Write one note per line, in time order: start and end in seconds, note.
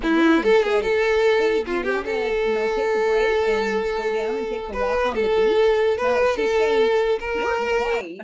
0.02 0.43 E4
0.43 0.63 A4
0.63 0.82 G#4
0.82 1.64 A4
1.66 1.84 F4
1.84 2.04 G4
2.05 4.72 A4
4.73 5.14 B4
5.15 5.97 A4
5.97 6.36 B4
6.36 7.19 A4
7.20 8.01 A#4